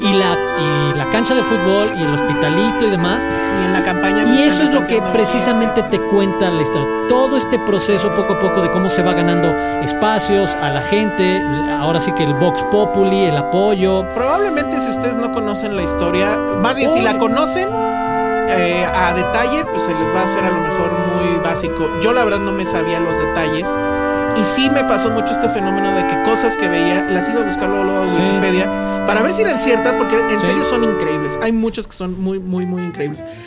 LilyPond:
<<
  \new Staff \with { instrumentName = "flute" } { \time 4/4 \tempo 4 = 61 g''1 | fis''4 e''4 cis''2 | d''4 f''4 fis''4 a''4 | g''4 f''4 e''2 |
d''4 e''4 f''4 e''8 d''8 | c''4 d''4 b'4 c''4 | d''4 e''8 f''8 g''4 fis''4~ | fis''4 e''4. d''4. | }
  \new Staff \with { instrumentName = "oboe" } { \time 4/4 d''4 c''4 b'4 a'4~ | a'4 b'4 a'2~ | a'1 | g'1~ |
g'2 a'4 b'4 | a'2 b'4 a'4 | g'2 a'2 | b'2 a'2 | }
  \new Staff \with { instrumentName = "clarinet" } { \time 4/4 g'8 f'8 e'4 d'4 e'4 | d'4 b4 e'2 | a4 d'2.~ | d'2 c'2 |
d'4 c'2 b4 | e'4 fis'4 e'2 | d'4 c'8 d'8 e'4 d'4~ | d'2 cis'4 fis'4 | }
  \new Staff \with { instrumentName = "bassoon" } { \time 4/4 b4 c'4 b4 cis'4 | d'4 gis4 a2 | f8 e8 d4 d'2 | b2 c'2 |
b4 c'4 a4 gis4 | a8 g8 fis4 gis4 a4 | b4 c'4 cis'4 d'8 cis'8 | b8 a8 g4 a4 d4 | }
>>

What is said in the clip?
Y, la, y la cancha de fútbol y el hospitalito y demás. Y en la campaña Y eso es lo que precisamente billetes, te sí. cuenta la historia. Todo este proceso poco a poco de cómo se va ganando espacios a la gente, ahora sí que el Vox Populi, el apoyo. Probablemente si ustedes no conocen la historia, más bien si la conocen eh, a detalle, pues se les va a hacer a lo mejor muy básico. Yo la verdad no me sabía los detalles. Y sí me pasó mucho este fenómeno de que cosas que veía las iba a buscar luego, luego a Sí. Wikipedia para ver si eran ciertas, porque en Sí. serio son increíbles. Hay muchos que son muy, muy, muy increíbles.